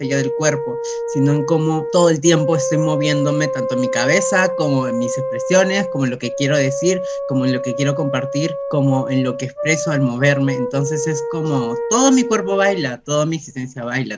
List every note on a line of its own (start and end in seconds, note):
0.00 2.23 A#4
2.23 6.19 C5
6.21 9.56 C#5
9.56 10.12 D5
10.18 10.44 C#5
10.44 10.72 B4
10.72 12.99 A#4